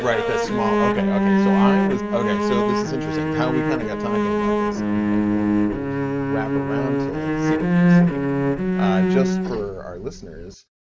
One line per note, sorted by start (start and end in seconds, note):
0.00 0.48 A#3
0.48 0.95 G#3
0.95 1.90 G3
1.92 2.85 G#3
2.85 3.80 D#3
3.81 4.75 G#3
4.75 5.71 G#2
5.72 7.12 C#3
7.12 7.60 D#3
7.61 8.09 F3
8.10 8.57 C#3
8.57 9.52 F#3